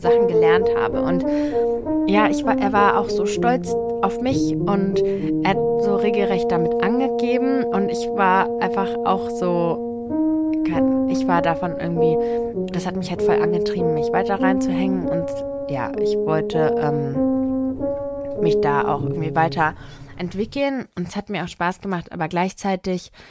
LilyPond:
\new Staff \with { instrumentName = "tuba" } { \time 4/4 \tempo 4 = 98 ais8 a8 ais8 c'8 d'8 ais8 dis'8 d'8 | c'8 ais8 gis8 f8 ais4 dis8 f8 | g8 dis8 ais2.~ | ais1~ |
ais8 dis'4 c'4 cis'4 ais8~ | ais8 fis4 gis4 ais4 c'8~ | c'8 cis'4. gis4 ais4 | c'4 cis'4 gis4 cis4 | }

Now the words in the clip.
Sachen gelernt habe. Und ja, ich war, er war auch so stolz auf mich und er hat so regelrecht damit angegeben und ich war einfach auch so, ich war davon irgendwie, das hat mich halt voll angetrieben, mich weiter reinzuhängen und ja, ich wollte ähm, mich da auch irgendwie weiter entwickeln und es hat mir auch Spaß gemacht, aber gleichzeitig